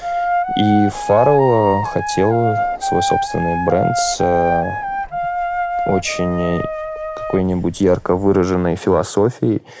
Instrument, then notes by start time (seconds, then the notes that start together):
flute
0.00 F5
0.43 F#5
0.92 G#5
1.38 A#5
1.84 G#5
2.30 F5
2.80 G5
3.24 G#5
3.69 F5
4.18 G5
4.62 G#5
4.83 G5
5.10 F5
6.04 D#5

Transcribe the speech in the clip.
И Фаррелл хотел свой собственный бренд с э, очень какой-нибудь ярко выраженной философией,